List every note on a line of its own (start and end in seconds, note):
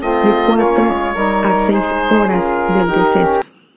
0.00 0.56 A3
0.00 0.55 C4
0.00 1.14 F4
0.00 0.58 D#5
0.55 0.84 A#3
0.55 1.12 C#4
0.55 1.72 C#5
0.89 1.16 G#3
1.14 1.72 G3
1.14 2.27 D#4
1.14 1.71 A#4
1.71 2.26 G#3
1.71 2.86 G#4
1.71 2.30 C5
2.26 2.83 C#3
2.26 2.84 F4
2.32 3.42 A#4
2.85 3.42 D#3
2.85 3.17 D#4
2.85 3.42 G4
3.17 3.42 C#4